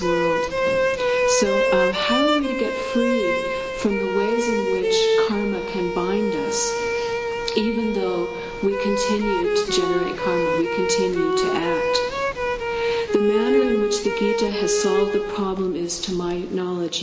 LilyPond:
\new Staff \with { instrumentName = "violin" } { \time 4/4 \tempo 4 = 124 b'4 c''4 b'4 c''4 | d''4 c''2. | ais'2 a'4 ais'4~ | ais'1~ |
ais'2 b'4 ais'8 gis'8 | fis'4 b'4 ais'4 fis'4 | b'4 cis''8 b'8 ais'4 gis'4~ | gis'4 ais'4 gis'2 | }